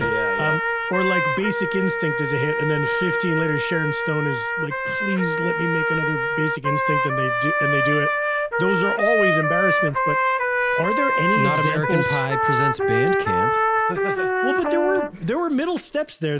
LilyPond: \new Staff \with { instrumentName = "trumpet" } { \time 4/4 \tempo 4 = 127 ais'2 c''4 ais'4~ | ais'1~ | ais'2 c''4 ais'4~ | ais'2 c''4 d''4~ |
d''2 ais'4 dis''4 | d''4 c''4 b'4 c''4~ | c''4 b'4 a'4 g'4 | a'4. g'8 fis'4 d'4 | }